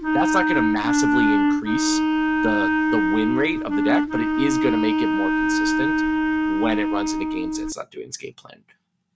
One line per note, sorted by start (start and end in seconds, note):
0.00 0.81 D#4
0.81 1.62 D4
1.62 3.65 D#4
3.66 4.06 D4
4.07 7.71 D#4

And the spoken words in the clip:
That's not going to massively increase the the win rate of the deck, but it is going to make it more consistent when it runs into games that it's not doing its game plan.